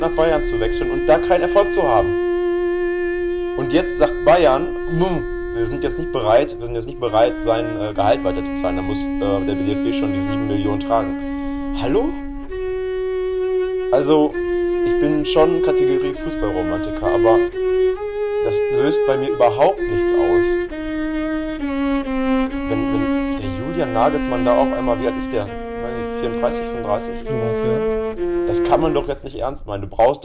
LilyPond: \new Staff \with { instrumentName = "viola" } { \time 4/4 \tempo 4 = 66 f'1~ | f'2.~ f'8. dis'16~ | dis'8. cis'2.~ cis'16~ | cis'4.~ cis'16 fis'2 f'16~ |
f'8. fis'4 dis'4 f'8 fis'8 gis'16~ | gis'4.~ gis'16 f'4 dis'4 cis'16~ | cis'16 c'8 cis'4 c'2~ c'16 | ais2 a4 f4 | }